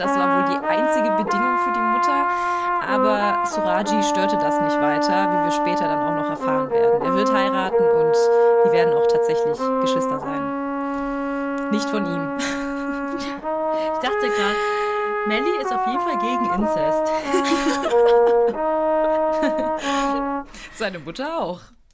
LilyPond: \new Staff \with { instrumentName = "trombone" } { \time 4/4 \tempo 4 = 94 cis'4 dis'4 f'2~ | f'8 c'8 f'8 dis'8 d'2~ | d'2 c'8 ais8 c'4 | ais2. c'4 |
cis'1~ | cis'4 dis'4 gis'2~ | gis'8 fis'8 f'4 dis'4 cis'4 | ais4 dis'2 cis'4 | }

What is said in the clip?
Das war wohl die einzige Bedingung für die Mutter. Aber Suraji störte das nicht weiter, wie wir später dann auch noch erfahren werden. Er wird heiraten und die werden auch tatsächlich Geschwister sein. Nicht von ihm. ich dachte gerade, Melly ist auf jeden Fall gegen Inzest. Seine Mutter auch.